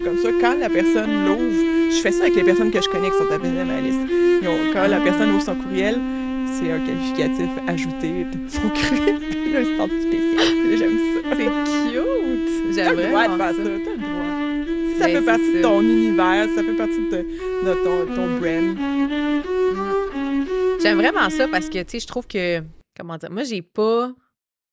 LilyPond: \new Staff \with { instrumentName = "viola" } { \time 4/4 \tempo 4 = 88 f'4 e'8 d'8 e'4 f'4 | g'4 c'4 f'8 dis'8 d'4 | c'1~ | c'8 d'4 dis'4 e'4.~ |
e'8 d'4 e'2~ e'8~ | e'8 d'4 e'2~ e'8~ | e'4. fis'4 b8 e'8 cis'8 | d'8 fis'8 g'8 cis'8 fis'8 e'8 dis'4 | }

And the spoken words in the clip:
comme ça. Quand la personne l'ouvre, je fais ça avec les personnes que je connais qui sont abonnées à ma liste. Ils ont- quand la Ah. personne ouvre son courriel, c'est un qualificatif ajouté de fond cru, puis là, ils se sentent spécial, puis là, j'aime ça. C'est cute! T'as J'aime le droit de faire ça. ça, t'as le droit. Si ça Ben, fait partie de ton univers, si ça fait partie de, de ton, ton brand. Mm. J'aime vraiment ça parce que, tu sais, je trouve que, comment dire, moi, j'ai pas,